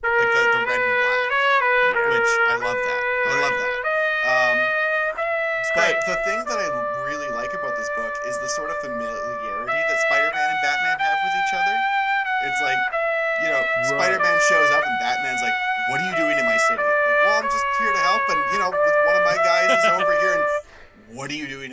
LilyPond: \new Staff \with { instrumentName = "trumpet" } { \time 4/4 \tempo 4 = 93 ais'4 b'4 cis''8 b'8 ais'4 | b'2 dis''2 | e''2 d''2~ | d''2. e''4 |
fis''4 g''2 fis''4 | e''2 d''4 fis''4~ | fis''4 e''4 d''4 cis''4~ | cis''4 d''4 e''4 d''4 | }